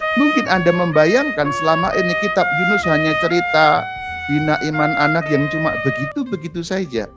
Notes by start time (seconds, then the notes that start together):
0.00 D#5
0.46 C#5
0.92 D#5
1.43 C#5
1.90 D#5
2.39 F5
2.83 D#5
3.29 F5
3.77 F#5
4.72 F5
5.20 D#5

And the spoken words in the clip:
Mungkin Anda membayangkan selama ini kitab Yunus hanya cerita bina iman anak yang cuma begitu-begitu saja.